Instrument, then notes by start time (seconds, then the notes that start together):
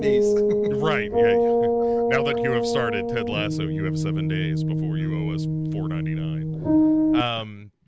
tuba
0.00 G#3
1.12 A#3
3.32 D#3
6.64 D#4